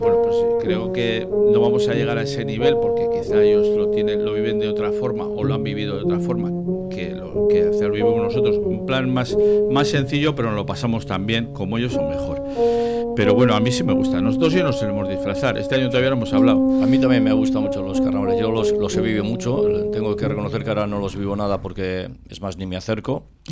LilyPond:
\new Staff \with { instrumentName = "tuba" } { \time 4/4 \tempo 4 = 92 ais4 fis4 gis4 cis4 | ais4 gis2.~ | gis16 cis4 f4 fis4 gis8.~ | gis16 ais8 gis8 fis4 gis4 cis8.~ |
cis2~ cis16 cis'4 ais8.~ | ais16 b4 c'4 cis'4.~ cis'16~ | cis'4 c'2 cis'8 c'8 | ais8 gis8 fis4 gis4 cis4 | }